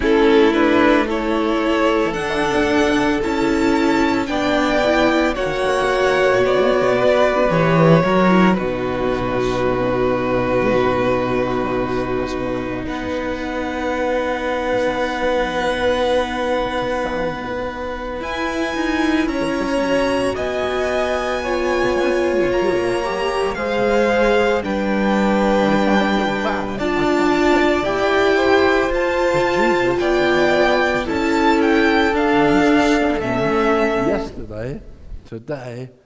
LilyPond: <<
  \new Staff \with { instrumentName = "violin" } { \time 4/4 \tempo 4 = 56 a'8 b'8 cis''4 fis''4 a''4 | g''4 fis''4 d''4 cis''4 | b'1 | fis''1~ |
fis''4 gis''4 ais''4 gis''4~ | gis''4 ais''4 f''4 g''4~ | g''4 a''4 g''4 a''4 | g''4 a''8 g''8 f''4 e''4 | }
  \new Staff \with { instrumentName = "violin" } { \time 4/4 e'4 a'2. | d''4 cis''4. b'4 ais'8 | fis'1 | b'1~ |
b'2 cis''4 dis''4 | cis''2 c''4 b'4~ | b'4 d''4. c''4. | d''4 a'2. | }
  \new Staff \with { instrumentName = "viola" } { \time 4/4 cis'8 d'8 e'4 d'4 e'4 | d'8 e'8 fis'2 g'8 fis'16 e'16 | dis'1~ | dis'1~ |
dis'4 e'4. fis'4. | f'4. g'8 gis'4 d'4~ | d'4 f'4 g'4 f'4~ | f'4 e'4 d'4 cis'4 | }
  \new Staff \with { instrumentName = "cello" } { \time 4/4 a2 d'4 cis'4 | b4 ais4 b4 e8 fis8 | b,1 | b1~ |
b4 e'8 dis'8 cis'4 b4~ | b4 ais4 gis4 g4~ | g4 d'4 e'4 f'4 | b4 cis'4 d'4 a4 | }
>>